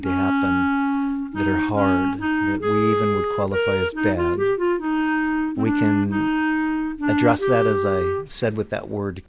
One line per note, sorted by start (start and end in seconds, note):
0.00 1.30 C#4
1.31 1.72 D#4
1.72 2.16 C#4
2.17 2.59 D#4
2.59 3.46 G#4
3.50 3.92 A#4
3.92 4.14 D#4
4.15 4.37 F4
4.37 4.57 G4
4.57 4.79 F4
4.79 5.55 D#4
5.55 5.64 C4
5.64 6.08 D4
6.08 6.95 D#4
6.97 7.38 D4
7.38 8.25 G4